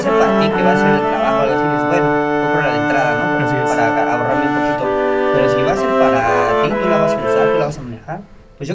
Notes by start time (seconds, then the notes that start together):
0.00 A3 C#4 A4 E5
0.26 G3
0.52 F#3 D4 F#5
0.75 G3
0.99 A3 E5
1.21 C#4
1.47 D3 D4 F#5
4.31 D4
4.79 B3 G4 D5
5.74 C4 E5
6.22 B3 F4 G#4 D5
6.47 A3 A4
6.69 G#3 E4 B4 E5
7.20 A3 A4 C5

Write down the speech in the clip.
ser para ti, que va a ser de trabajo o algo así, dices, bueno, compro la de entrada, ¿no? así es. Para ahorrarme un poquito. Pero si va a ser para ti, tú la vas a usar, tú la vas a manejar, pues yo